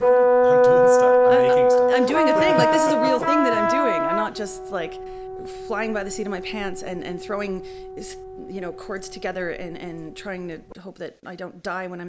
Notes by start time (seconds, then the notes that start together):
0.00 B3
2.13 D#4
3.21 E4
4.28 F#4